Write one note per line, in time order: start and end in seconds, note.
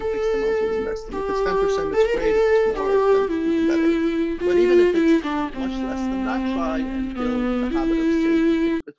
0.00 1.10 A4
1.12 1.93 G4
1.93 2.06 A4
2.06 2.19 A#4
2.20 2.75 A4
2.75 3.28 G4
3.28 4.38 E4
4.40 4.94 F4
4.94 5.21 E4
5.22 5.50 D4
5.53 7.15 C4
7.15 7.70 B3
7.70 8.80 E4